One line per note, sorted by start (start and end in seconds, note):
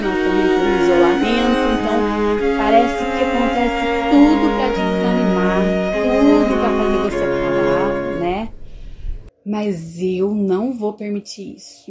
0.00 0.59 D#4
0.00 0.63 F#4
0.00 1.21 A#4
0.00 2.37 F#5
0.59 1.18 C#4
0.59 1.20 F4
1.19 1.78 C4
1.19 2.38 D#4
1.19 3.56 G#4
1.80 2.39 G#3
2.38 5.90 C#4
2.38 2.98 C#4
2.38 4.75 F5
2.98 3.56 C4
3.56 4.13 A#3
3.56 5.91 A#4
4.13 4.72 G#3
4.75 5.92 F#3
4.75 7.10 D#5
5.90 7.08 G#3
5.90 7.08 C4
5.90 6.50 G#4
6.50 7.09 F#4
7.08 8.26 C#3
7.08 8.28 G#3
7.08 8.27 F4
7.08 8.28 C#5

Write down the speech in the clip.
Nós estamos entrando em isolamento, então Parece que acontece tudo para te desanimar, tudo para fazer você parar, né? Mas eu não vou permitir isso.